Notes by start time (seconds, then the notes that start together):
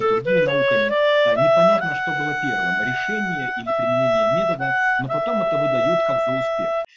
0.00 A4
0.25 B4
0.47 C#5
0.90 D5
1.36 E5
1.80 F#5
3.65 E5
4.58 F#5
5.08 E5